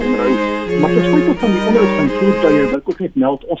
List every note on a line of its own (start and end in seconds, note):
0.00 0.66 G#3
0.00 0.67 D#4
0.00 1.35 G#4
0.00 0.68 C5
0.66 1.35 F3
0.66 1.36 F4
0.66 1.37 C#5
1.35 2.08 G3
1.35 2.74 D#4
1.35 2.04 A#4
1.35 1.74 D#5
1.75 2.07 C#5
2.07 2.74 G#3
2.07 2.74 G#4
2.07 2.74 C5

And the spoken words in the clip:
onderhou. Maar ten spyte van die onderhoud van die voertuie, wil ek ook net meld, ons